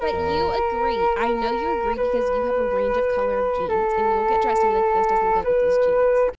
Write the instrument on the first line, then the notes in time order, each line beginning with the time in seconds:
flute
0.00 A#4
1.96 B4
3.68 A4
5.43 B4